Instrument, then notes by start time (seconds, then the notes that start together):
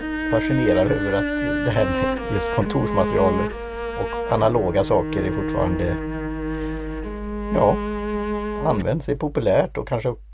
cello
0.00 D#4
0.85 D4
1.74 C4
2.17 A#3
2.64 G#3
3.50 A#3
4.42 D#3
7.03 G#3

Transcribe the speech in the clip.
fascinerade över att det här med just kontorsmaterial och analoga saker är fortfarande, ja, används, är populärt och kanske